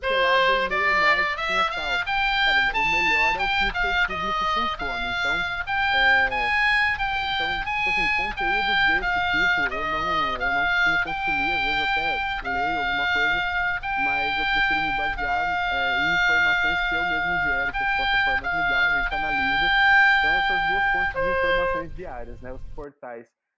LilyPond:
\new Staff \with { instrumentName = "oboe" } { \time 4/4 \tempo 4 = 88 c''4 d''4 e''8 f''8 g''4 | a''4 g''8 f''8 dis''4 f''4~ | f''16 g''4 gis''4 g''4 gis''8.~ | gis''16 g''4 f''4 dis''4 f''8.~ |
f''16 g''2 f''4.~ f''16~ | f''16 g''2 f''4.~ f''16~ | f''2 g''4 f''4 | g''2. c''4 | }